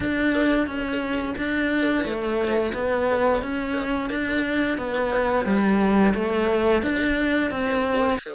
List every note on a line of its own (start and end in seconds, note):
0.00 0.66 D4
0.66 1.35 C#4
1.37 2.04 D4
2.04 2.72 A3
2.73 3.42 B3
3.42 4.10 C#4
4.10 4.77 D4
4.77 5.45 B3
5.45 6.13 G3
6.14 6.82 A3
6.82 7.50 D4
7.50 8.18 C4